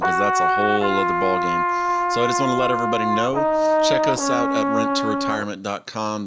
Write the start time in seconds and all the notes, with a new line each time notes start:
0.02 F#4
0.81 F4
3.34 D#4
4.17 C#4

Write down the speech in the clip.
because that's a whole other ball game. So I just want to let everybody know. Check us out at renttoretirement.com.